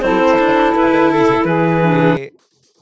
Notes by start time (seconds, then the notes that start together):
0.00 C4 E4 A4 C5
0.38 D4
0.75 E4 B4
1.11 A4
1.44 E3 G#4 B4
1.82 D4